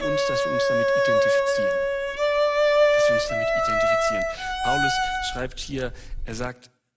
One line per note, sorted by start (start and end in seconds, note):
0.00 2.17 C#5
2.17 3.26 D5
3.29 4.36 E5
4.36 5.45 F#5